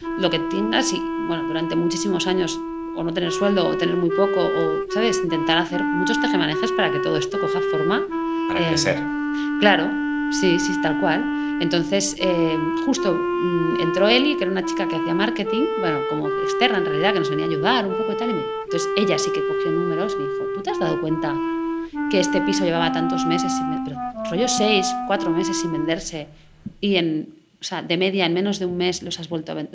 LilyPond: \new Staff \with { instrumentName = "clarinet" } { \time 4/4 \tempo 4 = 74 e'1 | fis'4 g'4 fis'8 e'8 d'4 | fis'4 g'4 e'4 d'4~ | d'2. e'4 |
f'2 e'4 a'4 | g'2 a'4 g'4~ | g'4. f'8 e'4 d'4 | c'4. b16 a16 b4 e'4 | }